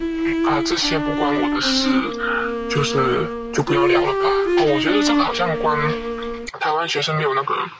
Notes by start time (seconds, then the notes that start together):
0.00 E4
0.82 D4
1.61 C4
2.03 A#3
3.67 F4
4.05 G4
4.46 F4
4.65 D#4
4.85 D4
5.26 A#3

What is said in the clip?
啊这些不关我的事，就是就不要聊了吧。哦，我觉得这个好像关台湾学生没有那个，